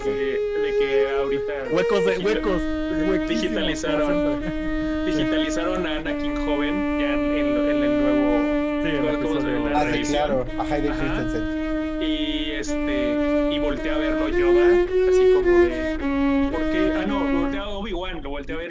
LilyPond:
\new Staff \with { instrumentName = "viola" } { \time 4/4 \tempo 4 = 109 gis'2. ais'4 | dis'2. d'4 | dis'2. d'4~ | d'1~ |
d'2. dis'4~ | dis'2. d'4~ | d'4 dis'4 f'4 fis'4 | f'8 dis'8 cis'4 dis'4 cis'4 | }